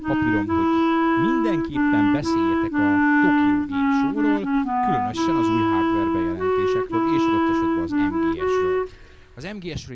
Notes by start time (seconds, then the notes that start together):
0.00 D#4
0.45 E4
1.71 D4
2.21 E4
2.69 D4
3.67 C#4
4.13 D4
4.42 C#4
4.64 B3
5.13 E4
6.36 F#4
6.89 E4
7.87 D4
8.10 E4
8.36 F#4